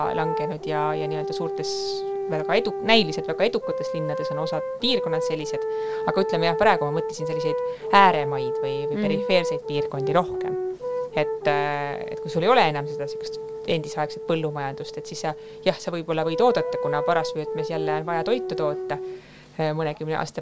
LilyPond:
\new Staff \with { instrumentName = "horn" } { \time 4/4 \tempo 4 = 100 a'4 g'2.~ | g'2 c''2 | b'4 a'2. | b'4 a'2 b'4 |
a'8 g'8 fis'4 b'8 a'8 g'8 a'8~ | a'1~ | a'2. b'4~ | b'4 a'8 g'8 fis'2 | }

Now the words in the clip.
langenud ja, ja nii-öelda suurtes väga edu-, näiliselt väga edukates linnades on osad piirkonnad sellised, aga ütleme jah, praegu ma mõtlesin selliseid ääremaid või, või mm. perifeerseid piirkondi rohkem. et, et kui sul ei ole enam seda siukest endisaegset põllumajandust, et siis sa jah, sa võib-olla võid oodata, kuna parasvöötmes jälle on vaja toitu toota äh, mõnekümne aasta